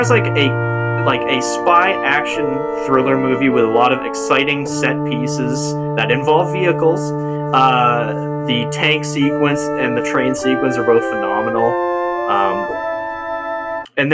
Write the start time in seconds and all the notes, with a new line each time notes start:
0.00 A#2 D4 F4 A#4
1.14 A#3 D5
2.28 A3 A#4 E5
2.91 G3
3.46 A3 C#4 A4
4.04 F5
4.62 D3 D4
9.20 D4 A4
9.28 D5
10.40 E4 G4 G5
11.00 C5
11.54 F4 A5
12.15 D5
12.69 C#4 E4 E5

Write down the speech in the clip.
as like a like a spy action thriller movie with a lot of exciting set pieces that involve vehicles. Uh, the tank sequence and the train sequence are both phenomenal. Um, and